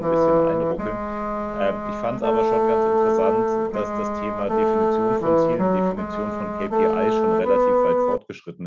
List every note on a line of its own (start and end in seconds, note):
0.00 0.74 E3
0.78 2.21 G#3
2.21 3.69 A3
3.72 4.46 G#3
4.47 5.20 A3
5.20 5.57 E3
5.57 5.94 F#3
5.95 6.69 G#3
6.69 7.42 A3
7.42 8.16 B3